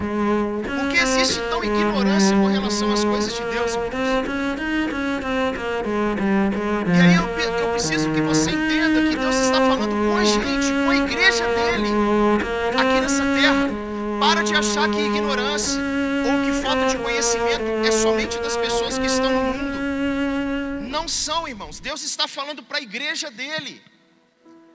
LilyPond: \new Staff \with { instrumentName = "cello" } { \time 4/4 \tempo 4 = 92 gis4 cis'8 c'8 ais8 gis8 g4 | gis4 ais4 c'8 cis'8 dis'8 cis'8 | c'8 ais8 gis8 g8 gis8 f8 ais4 | dis4 dis'4 c'4 gis4 |
cis'4 ais4 gis4 ais8 c'8 | cis'4 gis2. | cis'4. c'8 ais4 a4 | ais4 c'4 cis'2 | }